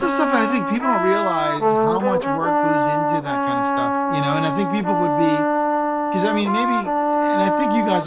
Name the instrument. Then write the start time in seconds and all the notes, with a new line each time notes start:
trombone
0.00 C#4
0.80 E4
1.59 A3
2.00 B3
2.20 C#4
2.44 D4
3.23 C#4
4.83 D4
6.46 F4
6.84 D4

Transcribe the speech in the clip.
the stuff that I think people don't realize how much work goes into that kind of stuff, you know. And I think people would be, because I mean, maybe, and I think you guys